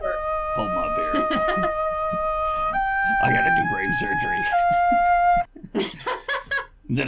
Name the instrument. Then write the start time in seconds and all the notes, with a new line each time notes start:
flute
0.00 D#5
2.73 G5
3.62 G#5
4.52 F5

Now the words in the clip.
park. Hold my beer. I gotta do brain surgery. then